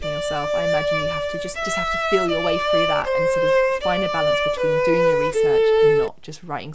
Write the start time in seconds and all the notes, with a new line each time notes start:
0.02 D5
1.55 E5
2.28 D5
3.04 C5
3.80 D5
4.56 B4
5.33 A4